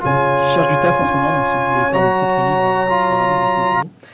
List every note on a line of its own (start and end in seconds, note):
0.00 1.00 C#3
0.00 1.90 F4
0.00 3.83 C#5
0.00 1.93 G#5
1.01 1.94 C#4
1.91 3.83 F#3
1.91 2.87 F#4
1.91 3.83 A#5
2.89 3.83 F4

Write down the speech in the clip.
il cherche du taf en ce moment, donc si vous voulez faire vos propres livres, euh, il sera ravi de dessiner pour vous.